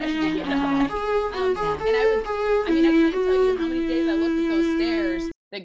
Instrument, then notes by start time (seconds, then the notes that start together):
viola
0.00 D#4
0.44 C#4
0.89 G#4
1.33 F#4
1.55 G#4
1.80 A4
2.24 G#4
2.67 E4
3.12 F#4
3.57 E4